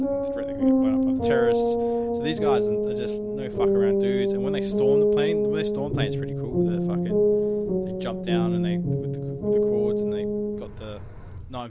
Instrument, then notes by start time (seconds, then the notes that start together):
tuba
0.00 C#4
0.59 C4
1.19 A#3
2.36 G#3
3.55 G3
4.70 G#3
5.92 C#3
6.52 F3
7.08 G#3
7.67 F#3
8.26 F3
8.84 C#3
9.41 G#3